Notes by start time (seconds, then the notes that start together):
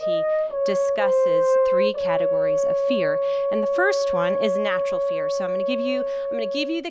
0.00 D#5
0.50 C#5
0.98 C5
1.94 C#5